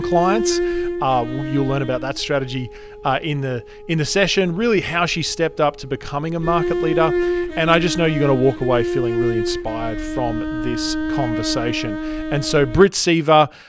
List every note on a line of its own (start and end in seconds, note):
0.00 1.07 F4
1.08 2.15 D#4
2.15 6.42 G#4
6.42 7.49 F4
7.50 8.57 D#4
8.60 9.64 F4
9.64 12.86 D#4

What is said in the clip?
clients. Uh, you'll learn about that strategy uh, in the in the session. Really, how she stepped up to becoming a market leader, and I just know you're going to walk away feeling really inspired from this conversation. And so, Britt Seaver,